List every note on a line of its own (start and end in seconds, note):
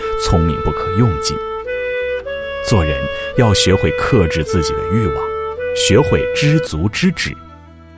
0.00 1.65 A4
1.65 2.20 B4
2.25 3.34 C#5
3.34 4.45 B4
4.45 5.56 A4
5.56 6.67 B4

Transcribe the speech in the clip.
聪明不可用尽。做人要学会克制自己的欲望，学会知足知止。”